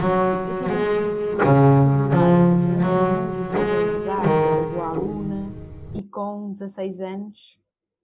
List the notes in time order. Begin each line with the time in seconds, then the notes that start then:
0.00 F#3
0.69 G#3
1.44 C#3
2.12 F3
2.82 F#3
3.56 G#3
4.24 D#3